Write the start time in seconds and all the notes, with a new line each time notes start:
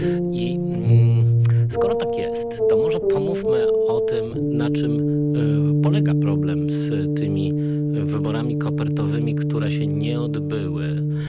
0.00 F3
0.84 A#2
1.73 A#3
2.57 A3
3.01 G3
3.42 A3
4.33 D3